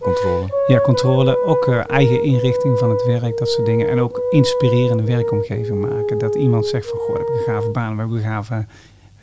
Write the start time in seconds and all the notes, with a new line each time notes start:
0.01 B4
0.49 C#5
0.91 B4
1.03 C#5
1.13 B4
1.86 A#4
2.29 B4
3.22 A#4
4.11 B4
5.03 A#4
5.50 G#4
6.84 A#4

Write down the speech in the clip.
Controle. Ja, controle, ook eh, eigen inrichting van het werk, dat soort dingen. En ook inspirerende werkomgeving maken. Dat iemand zegt van, goh, heb ik een gave baan, we hebben een gave...